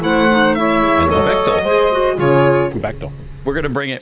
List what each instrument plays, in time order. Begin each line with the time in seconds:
0.00 double bass A3, clarinet E4, saxophone C5, violin F#5
0.31 clarinet D#4
0.54 clarinet E4, saxophone C#5, violin E5
0.81 double bass G#3
1.07 double bass F#3, clarinet A4, violin D#5
1.62 double bass G#3, clarinet G#4, saxophone C5
1.92 clarinet F#4
2.16 double bass C#3, clarinet F4, saxophone G#4, violin C#5